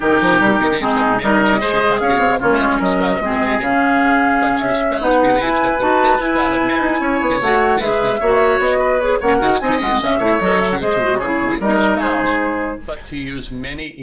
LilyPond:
<<
  \new Staff \with { instrumentName = "flute" } { \time 4/4 \tempo 4 = 150 ais'2 gis'4 dis''4~ | dis''4 f''4 cis''4 dis''4~ | dis''4 f''2~ f''8 e''8~ | e''8 fis''4 gis''4 a''4 gis''8~ |
gis''2~ gis''8 fis''4 e''8~ | e''4. dis''4 cis''8 fis''4 | gis''8 fis''8 e''4 dis''8 e''16 fis''16 dis''4 | cis''4 dis''4 c''2 | }
  \new Staff \with { instrumentName = "oboe" } { \time 4/4 g'2 dis'4 ais'4 | c''4 cis''4 f'4 ais'4 | gis'1~ | gis'8 b'2.~ b'8~ |
b'4. cis''2 b'8~ | b'8 cis''4. b'4 cis''8 ais'8 | dis''4. cis''4. c''4 | gis'4 ais'4 gis'2 | }
  \new Staff \with { instrumentName = "clarinet" } { \time 4/4 dis'2 c'4 dis'4 | gis'2 cis'2 | c'4 cis'2.~ | cis'8 dis'4 e'4 fis'4 e'8~ |
e'2~ e'8 fis'4 gis'8~ | gis'8 fis'2 gis'8 cis'8 fis'8 | dis'8 cis'16 c'16 cis'8 e'8 a'4 gis'8 fis'8 | e'4 dis'2. | }
  \new Staff \with { instrumentName = "bassoon" } { \time 4/4 dis8 f8 g8 dis8 gis4 g4 | gis4 cis'8 c'8 ais8 gis8 fis4 | gis4 cis2~ cis8 cis'8~ | cis'8 b4 e'4 dis'4 e'8~ |
e'4 dis'8 cis'8 b8 a4 gis8~ | gis8 ais4 b4. ais8 dis'8 | c'8 gis8 cis'8 a8 fis4 gis4 | cis4 g4 gis2 | }
>>